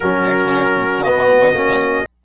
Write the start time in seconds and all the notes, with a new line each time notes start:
0.00 F#3 C#4 F#4 A#4
1.03 B3 D#5
1.53 A#3 C#4